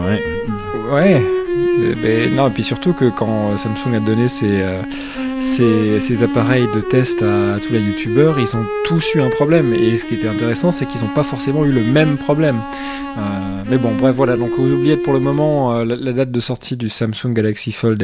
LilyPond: \new Staff \with { instrumentName = "viola" } { \time 4/4 \tempo 4 = 123 ais'4 gis'4 fis'4 f'4 | dis'4 cis'2.~ | cis'2~ cis'8 c'4 ais8 | c'8 cis'4 gis'8 fis'8 f'4 dis'8~ |
dis'8 f'8 g'8 gis'4 a'4 f'8~ | f'8 dis'4 cis'2~ cis'8 | dis'8 c'8 cis'2. | c'4 f'2. | }